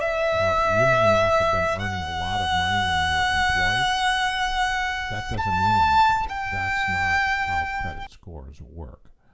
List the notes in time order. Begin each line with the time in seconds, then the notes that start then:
0.00 E5
1.78 F#5
5.36 A5
6.28 G5